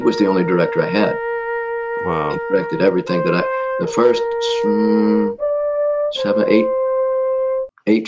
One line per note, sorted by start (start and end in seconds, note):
0.00 3.07 A#4
3.07 3.84 C5
3.84 5.38 A#4
5.38 6.15 D5
6.16 7.69 C5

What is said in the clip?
was the only director I had. Wow. He directed everything that I, the first mm, seven, eight, eight